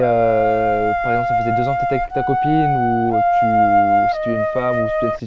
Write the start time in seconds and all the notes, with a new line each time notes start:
0.00 F5
2.07 F#5
3.11 F5
4.13 D#5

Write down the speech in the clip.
par exemple, ça faisait deux ans que tu étais avec ta copine ou, ou si tu es une femme ou peut-être si